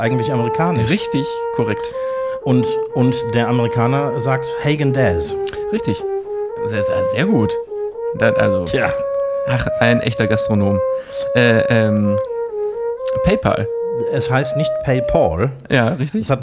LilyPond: \new Staff \with { instrumentName = "horn" } { \time 4/4 \tempo 4 = 125 a'2 ais'2 | c''4 a'4 ais'2~ | ais'2 gis'4 g'8 gis'8 | ais'8 g'8 gis'8 ais'8 c''4 ais'4 |
gis'8 ais'8 c''4 cis''2 | dis''4 cis''4 c''4 cis''4~ | cis''4 c''8 ais'8 gis'8 ais'8 c''4 | ais'2 dis''4 d''4 | }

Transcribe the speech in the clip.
eigentlich amerikanisch. Richtig, korrekt. Und, und der Amerikaner sagt Hagen Dazs. Richtig. Sehr, sehr, sehr gut. Da, also, Tja. ach, ein echter Gastronom. Äh, ähm, PayPal. Es heißt nicht PayPal. Ja, richtig. Es hat